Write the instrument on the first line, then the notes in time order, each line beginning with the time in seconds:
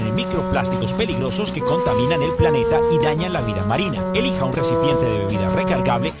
bassoon
0.00 F#3
1.58 B3
2.37 A#3
3.16 G#3
3.94 F#3
4.54 E3
5.32 F#3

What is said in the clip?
en microplásticos peligrosos que contaminan el planeta y dañan la vida marina. Elija un recipiente de bebida recargable